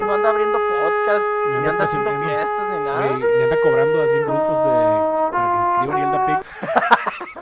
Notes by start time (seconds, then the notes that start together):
0.00 G#4
3.20 A#4
4.27 D#4
5.32 F4
5.91 F#4